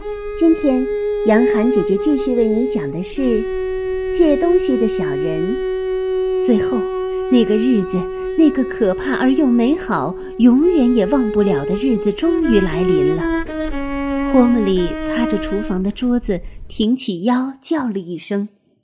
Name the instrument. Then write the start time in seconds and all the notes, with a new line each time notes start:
viola
0.00 G#4
3.15 F#4
10.62 G#4
12.21 F#4
12.42 E4
12.70 F#4
13.19 E4
13.47 D#4
13.71 C#4
14.76 D#4